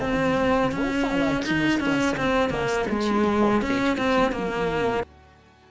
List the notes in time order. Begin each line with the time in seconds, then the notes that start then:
0.00 C4
0.71 C#4
1.45 D#4
1.79 C#4
2.17 C4
2.49 A#3
2.89 G#3
3.61 C#4
3.97 C4
4.31 A#3